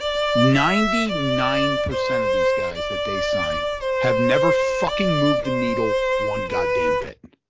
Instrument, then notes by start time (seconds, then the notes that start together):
violin
0.00 D5
0.54 E5
1.08 D5
1.91 C5
2.75 D5
3.80 C5
4.87 D5
5.44 C5
6.49 B4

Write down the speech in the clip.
99% of these guys that they sign have never fucking moved the needle one goddamn bit.